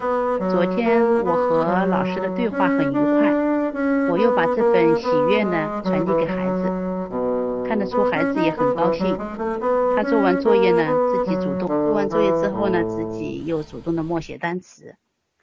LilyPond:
\new Staff \with { instrumentName = "bassoon" } { \time 4/4 \tempo 4 = 144 b4 fis4 ais4 b4 | fis2 cis'4 d'4~ | d'4 cis'4 b4 ais4 | b4 gis4 fis8 e8 fis4~ |
fis4 b,2 b8 cis'8 | dis'8 b8 e8 fis8 gis8 a8 b4 | cis'4 ais4 b4 fis4 | d4 e4 a,2 | }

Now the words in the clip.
昨天我和老师的对话很愉快，我又把这份喜悦呢传递给孩子，看得出孩子也很高兴。他做完作业呢，自己主动做完作业之后呢，自己又主动的默写单词。